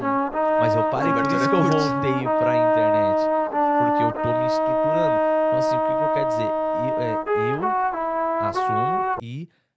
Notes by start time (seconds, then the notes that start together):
0.00 C#4
0.32 D#4
0.98 C#4
2.24 D#4
3.51 D4
4.15 D#4
7.26 G#4
7.62 F#4
7.93 E4
8.54 F#4